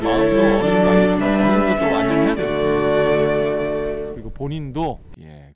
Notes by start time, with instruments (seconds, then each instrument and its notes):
0.00 cello A3, viola E4, violin A4 C#5
0.30 cello G3
0.61 cello F#3, viola D4, violin D5
1.18 cello G3, violin B4 E5
1.78 cello A3, viola C#4, violin A4
2.08 violin E4
2.36 cello D3, viola A3, violin F#4 D5